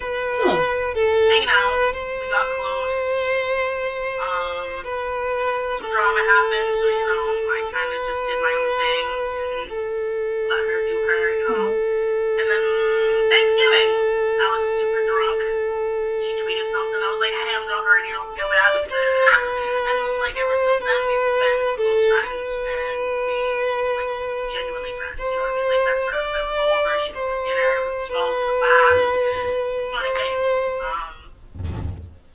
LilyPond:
\new Staff \with { instrumentName = "violin" } { \time 4/4 \tempo 4 = 62 b'4 a'8 b'8 c''2~ | c''4 b'4 a'2 | b'2 a'2~ | a'1~ |
a'2. d''8 c''8 | b'4 c''8 b'4 a'8 b'4~ | b'2 c''4 d''4 | c''4 b'2 c''4 | }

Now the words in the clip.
Huh. hanging out. We got close. Um, some drama happened, so you know, I kind of just did my own thing and let her do her, you know. And then Thanksgiving, I was super drunk. She tweeted something. I was like, "Hey, I'm drunk already. Don't feel bad." and then, like, ever since then, we've been close friends, and we like genuinely friends. You know what I mean? Like best friends. I would go over. She would cook dinner. We would smoke. We would laugh. Fun and games. Um,